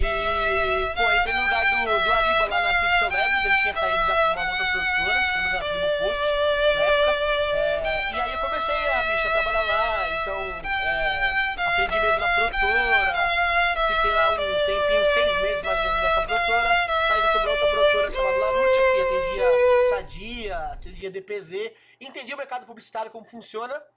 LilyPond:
\new Staff \with { instrumentName = "violin" } { \time 4/4 \tempo 4 = 96 e''4. f''8 g''4 e''4 | f''4 g''4 e''4 fis''4~ | fis''4 d''2.~ | d''8 g''8 e''2.~ |
e''4 g''4. f''8 e''8 f''8 | g''4 f''4 e''4 d''4~ | d''4 e''4 f''4 e''4 | d''4 c''2 b'4 | }